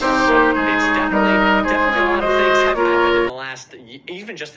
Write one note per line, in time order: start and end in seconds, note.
0.00 0.26 C4
0.00 1.92 D#4
0.00 0.55 G4
0.00 0.80 C5
0.26 0.54 A#3
0.55 1.10 G#3
0.55 1.10 G#4
0.80 1.08 C#5
1.10 1.65 G3
1.10 1.63 A#4
1.10 1.64 D#5
1.63 2.74 G#3
1.63 2.18 G#4
1.63 1.92 C5
1.93 2.21 F4
1.93 2.20 C#5
2.20 2.74 F#4
2.20 2.76 C5
2.20 2.74 D#5
2.74 3.29 A#3
2.74 3.29 F4
2.74 3.30 A#4
2.74 3.29 C#5